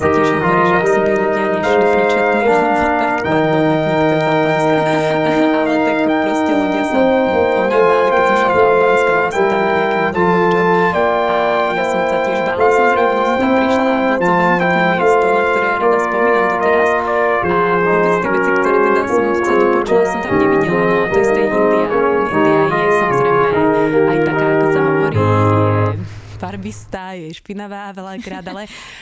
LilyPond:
<<
  \new Staff \with { instrumentName = "trumpet" } { \time 4/4 \tempo 4 = 74 dis''2 f''2 | g''2. f''8 g''8~ | g''4. gis''8 g''8 f''4 g''8~ | g''8 a''4 g''2 f''8 |
g''4. a''8 g''8 f''4 d''8~ | d''8 dis''8 d''8 c''4 ais'8 c''8 cis''8~ | cis''8 dis''2~ dis''8 cis''4 | dis''8 cis''8 ais'2 gis'4 | }
  \new Staff \with { instrumentName = "horn" } { \time 4/4 ais'2 c''4 ais'4~ | ais'1~ | ais'8 c''2. ais'8~ | ais'8 a'4 d''4 c''4.~ |
c''2.~ c''8 ais'8~ | ais'4. gis'4 fis'4 f'8~ | f'8 ais'8 g'8 gis'8 ais'16 dis'8. gis'8 g'8 | gis'4. g'16 f'16 g'4 dis'4 | }
  \new Staff \with { instrumentName = "trombone" } { \time 4/4 g'8 f'8 dis'2 d'4 | dis'1~ | dis'4. f'2 e'8~ | e'8 f'2 e'4 f'8~ |
f'8 e'4 f'8 e'8 f'4.~ | f'2 dis'8 cis'4. | c'8 ais8 cis'8 c'8 ais8 c'8 cis'8 dis'8 | f'4 dis'8 ais8 dis'8 cis'8 c'4 | }
  \new Staff \with { instrumentName = "tuba" } { \time 4/4 dis8 f8 g4 gis4 ais4 | dis2~ dis8 dis'4. | d'8 c'8 ais8 a8 ais8 a4 g8~ | g8 f4 ais2 a8 |
ais8 c'4 f4 a4 ais8~ | ais4. f4 fis8 gis8 ais8 | gis8 fis8 dis8 f8 g8 gis8 ais8 dis8 | gis8 cis8 dis2 gis,4 | }
>>